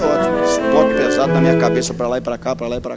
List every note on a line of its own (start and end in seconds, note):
0.00 0.15 G#3
0.00 0.59 B3
0.00 0.92 E4
0.00 0.31 E5
0.17 0.32 F#3
0.32 0.61 G#3
0.32 0.61 D5
0.59 1.22 A3
0.59 0.90 C4
0.59 1.22 C5
0.92 1.21 D4
0.92 1.23 F#4
1.21 1.85 E3
1.21 1.83 E4
1.21 1.86 G#4
1.21 1.84 B4